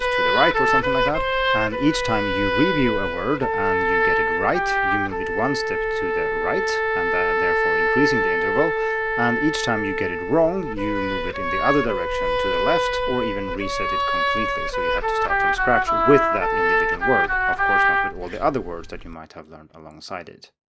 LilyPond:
\new Staff \with { instrumentName = "oboe" } { \time 4/4 \tempo 4 = 106 b'4 a'8 b'8 c''4 b'4~ | b'2 a'2 | g'4 a'2.~ | a'1~ |
a'2. b'4 | cis''4 b'2. | cis''2 b'8 a'8 g'8 fis'8 | e'4 a'4 g'8 fis'8 g'4 | }